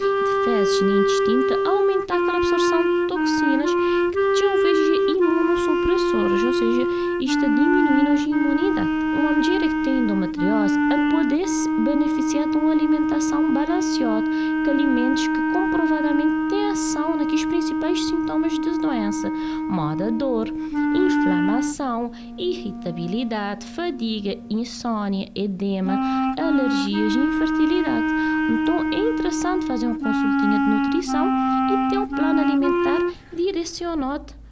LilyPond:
\new Staff \with { instrumentName = "clarinet" } { \time 4/4 \tempo 4 = 58 g'2 f'4 dis'8 f'8 | g'4 f'2 d'4 | dis'2 d'4 dis'4~ | dis'1~ |
dis'1 | d'4 ais2.~ | ais4 c'8 cis'8 dis'2~ | dis'4 cis'4 c'4 cis'8 f'8 | }